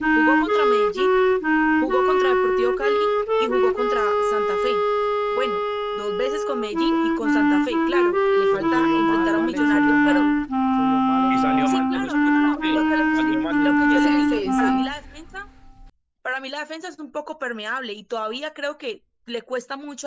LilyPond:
\new Staff \with { instrumentName = "clarinet" } { \time 4/4 \tempo 4 = 129 dis'4 gis'4 fis'4 dis'4 | fis'2 gis'4 a'8 fis'8 | gis'1~ | gis'2~ gis'8 e'4 d'8~ |
d'8 e'8 f'8 g'4 e'4.~ | e'8 d'2 c'4.~ | c'2 d'4 dis'4~ | dis'4 d'2 c'4 | }